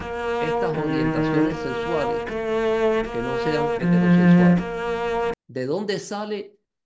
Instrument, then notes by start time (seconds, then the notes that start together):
cello
0.00 A#3
0.77 D#3
1.50 A#3
2.29 A3
3.04 A#3
3.81 F3
4.58 A#3